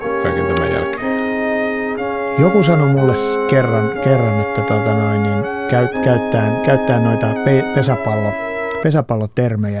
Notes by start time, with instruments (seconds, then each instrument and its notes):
0.00 tuba A#3, trombone C#4, horn G4, trumpet C#5
0.97 tuba C4, trombone D#4, horn G#4, trumpet D#5
1.97 tuba C#4, trombone C#4, trumpet F5
2.96 tuba G#3, trombone C4, trumpet F#5
3.95 tuba C#4, trombone C#4, trumpet F5
5.43 trumpet F#5
5.92 tuba C4, trombone D#4, trumpet G#5
7.36 trumpet F#5
7.85 tuba C#4, trombone E4, trumpet E5
8.38 horn A#4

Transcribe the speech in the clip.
kaiken tämän jälkeen? Joku sanoi mulle kerran, kerran että tota noin, niin käyt, käyttäen, käyttäen noita pe, pesäpallo, pesäpallotermejä.